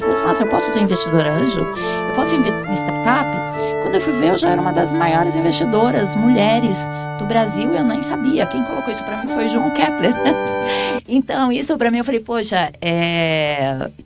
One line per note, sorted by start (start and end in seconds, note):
0.00 1.32 A3
0.00 0.45 C#4
0.00 0.85 E4
0.00 0.42 A4
0.42 0.90 D4
0.42 0.86 B4
0.85 1.78 E4
0.85 10.12 A4
0.85 1.75 C#5
1.33 1.75 G3
1.75 2.19 F3
1.75 2.65 A3
1.75 2.63 D5
2.21 2.65 E3
2.63 3.53 D3
2.63 3.97 D4
2.63 3.51 F5
3.52 4.42 A3
3.52 4.41 E5
3.97 4.41 C#4
4.41 7.50 D3
4.41 8.36 D4
4.41 8.38 F#5
7.50 8.38 D4
8.36 9.25 C#4
8.36 9.25 E4
8.36 9.26 G5
9.25 10.13 D4
9.25 10.99 D4
9.25 10.14 F#5
10.14 10.99 G3
10.14 10.99 B4
10.14 10.99 G5